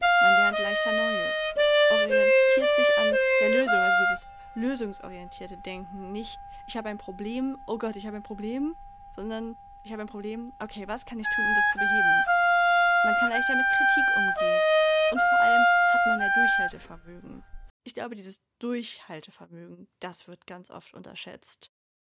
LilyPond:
\new Staff \with { instrumentName = "clarinet" } { \time 4/4 \tempo 4 = 115 f''4 dis''2 d''4 | c''4 d''4 c''4 f''4 | g''1~ | g''1~ |
g''1~ | g''4. gis''4 g''4 f''8~ | f''4. g''2 dis''8~ | dis''4 f''2 g''4 | }